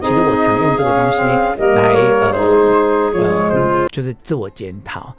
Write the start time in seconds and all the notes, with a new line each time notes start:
0.00 C4 D#4 G#4 D#5
0.78 C#4 F5
1.14 C4
1.57 G3 A#3 A#4 D#5
1.94 C#5
2.32 G#3 D#4 G#4 C5
3.12 F3 G#3 C#5
3.50 C#3 F4 C5